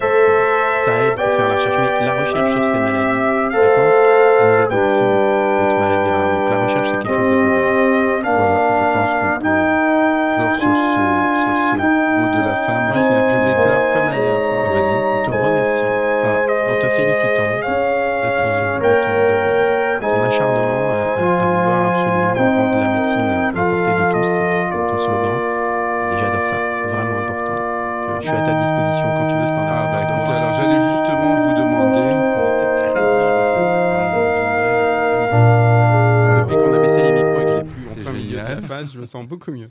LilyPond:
<<
  \new Staff \with { instrumentName = "trumpet" } { \time 4/4 \tempo 4 = 51 e''4 g''4 e''4 f''4 | g''2 dis''4 f''4 | g''4 gis''4 g''4 gis''4 | ais''4 gis''4 dis''4 f''4 |
g''4 gis''2 g''4 | f''8 dis''8 d''2. | g''1 | f''2. dis''4 | }
  \new Staff \with { instrumentName = "horn" } { \time 4/4 c''4 d''4 e''4 c''4 | b'2 g'4 ais'4~ | ais'2. c''4 | cis''4 c''2 cis''4~ |
cis''4 c''2~ c''8 ais'8 | a'4 ais'2.~ | ais'2. c''4~ | c''4 ais'4. gis'8 g'4 | }
  \new Staff \with { instrumentName = "trombone" } { \time 4/4 a'4 g'2 a'4 | d'2 c'4 d'4 | dis'4 f'4 dis'2~ | dis'2 gis'2 |
ais'4 dis'4 f'4 dis'4 | f'1 | dis'1~ | dis'2 d'4 ais4 | }
  \new Staff \with { instrumentName = "tuba" } { \time 4/4 a4 b4 c'4 a4 | g2 c'4 ais4 | dis'4 d'4 dis'8 cis'8 c'8 ais8 | gis8 g8 gis2 cis'4 |
ais4 gis4 f4 c'4 | f4 ais2. | dis2 dis'8 d'8 c'8 ais8 | gis8 f8 ais4 ais,4 dis4 | }
>>